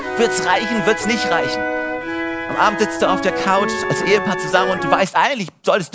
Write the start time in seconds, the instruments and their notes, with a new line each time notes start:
0.00 double bass D#4, horn F#4, trumpet B4, clarinet F#5
0.51 horn E4, double bass E4, clarinet G#5
1.00 double bass B3, horn D#4, clarinet F#5
2.01 double bass E4, horn E4, clarinet G#5
2.52 double bass D#4
3.00 double bass C#4, trumpet C#5
3.26 double bass B3
3.52 double bass A3, horn F#4, clarinet A5
3.75 double bass G#3
4.05 double bass F#3
4.51 double bass B3, trumpet D5, clarinet G#5
4.74 double bass C#4, horn F4, trumpet C#5